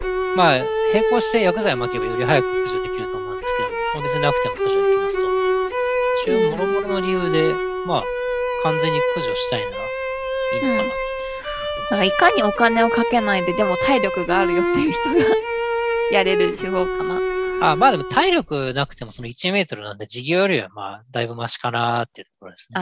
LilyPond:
\new Staff \with { instrumentName = "violin" } { \time 4/4 \tempo 4 = 105 fis'4 a'2 fis'4~ | fis'2 b'8 ais'8 b'4 | g'4 fis'4 b'4 a'8 g'8 | fis'2 b'2~ |
b'4 c''2. | d''2 ais'4 c''4~ | c''4 f'4 ais'8 a'8 ais'4~ | ais'8 gis'8 fis'2. | }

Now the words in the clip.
まあ、並行して薬剤を撒けばより早く駆除できると思うんですけども、まあ、別になくても駆除できますと。中、うんもろもろの理由で、まあ、完全に駆除したいならいいのかなと思ってます。だからいかにお金をかけないで、でも体力があるよっていう人がやれる手法かな。あまあでも体力なくてもその1メートルなんで、事業よりはまあ、だいぶマシかなっていうところですね。